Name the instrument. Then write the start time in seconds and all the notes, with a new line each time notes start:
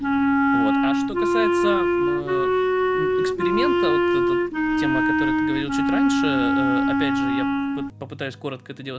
clarinet
0.00 C#4
1.12 F4
2.23 F#4
3.36 F4
4.51 D#4
5.65 C#4